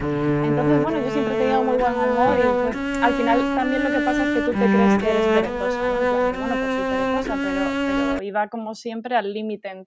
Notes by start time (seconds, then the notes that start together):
0.00 D3
0.88 A3
1.81 B3
2.73 C#4
3.60 D4
4.54 G3
5.00 A3
5.44 B3
6.34 C4
7.27 C#4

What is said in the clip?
Entonces, bueno, yo siempre he tenido muy buen humor y pues al final también lo que pasa es que tú te crees que eres perezosa, ¿no? En plan de, bueno, pues soy perezosa, pero, pero iba como siempre al límite en